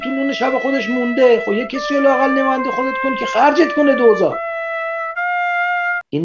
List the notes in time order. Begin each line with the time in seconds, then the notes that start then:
0.00 E5
1.73 D5
2.56 C5
3.42 D5
4.31 E5
5.15 F5